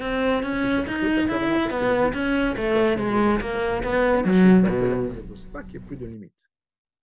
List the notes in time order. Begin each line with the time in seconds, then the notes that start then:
0.00 C4
0.43 C#4
0.87 D#4
1.28 E4
1.70 B3
2.13 C#4
2.56 A3
2.97 G#3
3.40 A#3
3.83 B3
4.24 F#3
4.68 B2